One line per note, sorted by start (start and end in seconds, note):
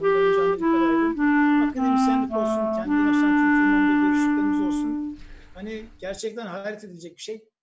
0.00 0.57 G4
0.57 1.14 E4
1.14 1.72 D4
1.73 2.28 C4
2.28 2.85 A3
2.85 5.15 D4